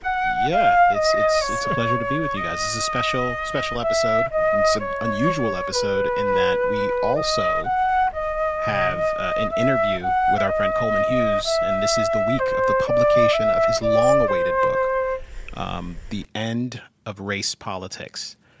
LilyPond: \new Staff \with { instrumentName = "flute" } { \time 4/4 \tempo 4 = 126 fis''4 f''4 dis''4 cis''4~ | cis''4 dis''2. | e''4 dis''4 cis''2 | b'2. dis''4 |
fis''4 dis''2. | e''4 fis''8. e''16 dis''2 | e''2 c''4 d''4 | e''4 d''4 c''2 | }